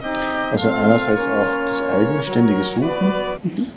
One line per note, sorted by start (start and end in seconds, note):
0.00 0.55 C4
0.00 0.57 D#4
0.00 0.58 G4
0.00 0.56 D#5
0.55 1.11 A3
0.55 1.14 C4
0.55 2.24 F4
0.55 1.12 F5
1.14 2.26 A#3
1.14 2.24 C#4
1.14 2.82 C#5
2.24 2.81 F#3
2.24 3.36 F#4
2.24 2.80 A#4
2.80 3.37 B3
2.80 3.36 B4
2.80 3.38 D5